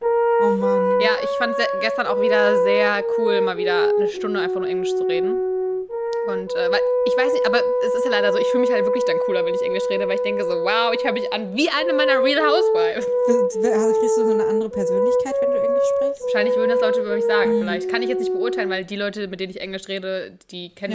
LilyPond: \new Staff \with { instrumentName = "horn" } { \time 4/4 \tempo 4 = 102 ais'4 b'4 cis''4. b'8~ | b'4 ais'4 gis'4 fis'4~ | fis'2 ais'4 b'4~ | b'1~ |
b'1 | c''4 a'4 b'4 a'4~ | a'4 b'4 cis''4. b'8~ | b'4 ais'4 fis'2 | }